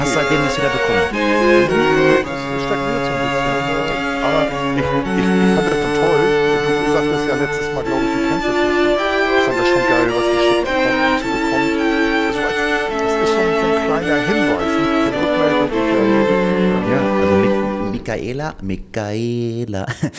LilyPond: <<
  \new Staff \with { instrumentName = "violin" } { \time 4/4 \tempo 4 = 107 f''4 fis''4 gis''4 fis''4 | f''1~ | f''4 fis''2.~ | fis''2 a''2 |
g''4 a''4 ais''4 g''4 | a''4 g''4 fis''4 e''4~ | e''4 fis''4 e''4 d''4 | c''2 b'2 | }
  \new Staff \with { instrumentName = "violin" } { \time 4/4 cis''2 c''4 ais'8 c''8 | cis''2.~ cis''8 d''8 | cis''8 b'8 a'2.~ | a'2. d''4~ |
d''8 c''4. d''4 c''8 ais'8 | a'1~ | a'2.~ a'8 gis'8 | a'2 g'2 | }
  \new Staff \with { instrumentName = "viola" } { \time 4/4 gis'4 ais'4 dis'8 f'8 fis'4 | gis'1 | cis'2 d'2~ | d'2 e'4 f'4 |
g'4 f'8 e'8 f'4 dis'4 | e'2 d'4 cis'4~ | cis'4 d'4 e'4 d'4 | e'4 d'2. | }
  \new Staff \with { instrumentName = "cello" } { \time 4/4 cis'8 c'8 ais4 gis4 dis4 | cis2. cis'4 | cis4 fis4 d2~ | d2 cis'4 d'4 |
e'4 f'4 ais4 c'4 | cis'2 d'4 a4~ | a4 d'4 cis'4 b4 | a8 g8 fis4 g2 | }
>>